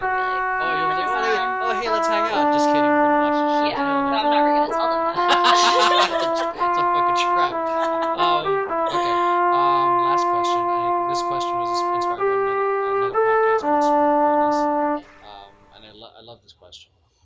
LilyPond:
\new Staff \with { instrumentName = "trombone" } { \time 4/4 \tempo 4 = 128 fis'1 | e'4 d'2. | cis'4 d'4 e'4 f'4~ | f'4 e'4 f'2 |
e'4. f'8 g'8 e'8 f'4~ | f'1~ | f'2 g'2 | a'4 d'2. | }